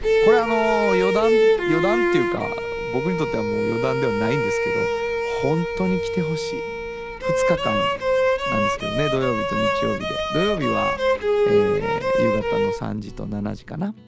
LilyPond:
\new Staff \with { instrumentName = "violin" } { \time 4/4 \tempo 4 = 150 a'4 ais'2 a'4 | f'2 ais'2~ | ais'1~ | ais'1~ |
ais'2 c''4 cis''4 | c''4 cis''4 dis''4 cis''4~ | cis''4 dis''4. cis''4 c''8 | gis'4. ais'8 c''4 ais'4 | }